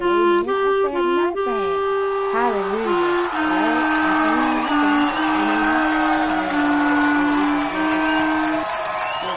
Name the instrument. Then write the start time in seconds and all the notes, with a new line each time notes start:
clarinet
0.00 F4
0.45 G4
0.91 F4
1.33 G4
2.84 F4
3.32 D#4
4.65 D4
5.12 D#4
6.48 D4
7.71 D#4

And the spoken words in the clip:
Amen. I said nothing. Hallelujah. I mean nothing. Amen.